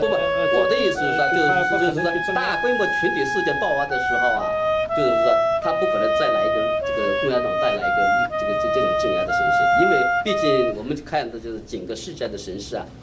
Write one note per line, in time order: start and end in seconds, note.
0.00 0.95 C#5
0.95 1.92 F#5
1.96 3.89 G#5
3.89 4.38 F#5
4.38 4.87 D#5
4.88 5.61 E5
5.61 6.81 D#5
6.81 7.30 C#5
7.30 7.79 D#5
7.79 8.28 F5
8.29 9.27 D#5
9.27 10.24 F5
10.25 10.73 D#5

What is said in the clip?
不不，我的意思是说，就是就是说，大规模群体事件爆发的时候啊，就是说，他不可能再来一个这个共产党带来一个这个这这种镇压的形式，因为毕竟我们看的就是整个世界的形势啊，